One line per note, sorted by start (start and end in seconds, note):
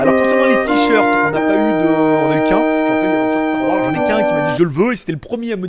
0.00 0.66 C4
0.00 0.67 G4
0.00 0.65 C5
0.00 0.67 D#5
0.65 1.31 D4
0.65 1.32 F4
0.65 3.58 A#4
0.65 1.32 F5
1.33 3.93 D#4
1.33 3.94 D#4
1.33 4.58 G5
3.60 3.92 C5
3.93 4.58 B3
3.93 4.58 D4
3.93 4.58 D5